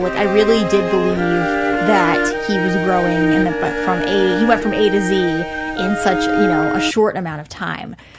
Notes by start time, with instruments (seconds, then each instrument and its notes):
0.00 cello C4 G4, viola C5, clarinet D#5
0.56 cello G#4
1.13 cello D4 G4, viola A#4, clarinet F5
1.75 cello F4
2.31 cello D#4, clarinet G5
3.45 cello A#3 D4, clarinet G#5
4.61 cello D#4, clarinet G5
5.75 viola G#4, clarinet F5